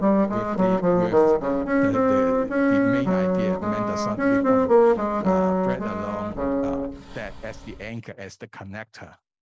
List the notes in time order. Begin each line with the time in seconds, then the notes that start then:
0.00 G3
0.29 G#3
0.56 F#3
0.81 F3
1.10 D#3
1.40 C#3
1.65 C#4
1.92 C4
2.48 C#4
3.05 F#3
3.60 G#3
4.17 C#4
4.43 C4
4.68 A#3
4.96 G#3
5.23 F#3
5.78 G#3
6.35 C#3